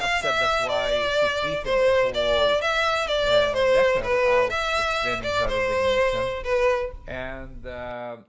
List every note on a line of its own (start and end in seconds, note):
0.00 0.22 F5
0.22 0.68 E5
0.68 1.64 D5
1.64 2.12 C5
2.14 2.61 D5
2.61 3.07 E5
3.07 3.53 D5
3.53 4.01 C5
4.03 4.49 B4
4.49 5.21 E5
5.23 5.47 D5
5.48 6.43 C5
6.43 6.91 B4